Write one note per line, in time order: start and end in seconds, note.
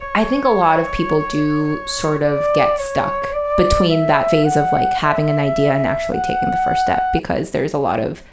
0.00 2.22 C#5
2.22 2.78 D5
2.78 3.32 C#5
3.32 3.88 D5
3.88 4.43 E5
4.43 4.99 F#5
5.02 6.11 E5
6.11 7.19 F#5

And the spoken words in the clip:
I think a lot of people do sort of get stuck between that phase of like having an idea and actually taking the first step because there's a lot of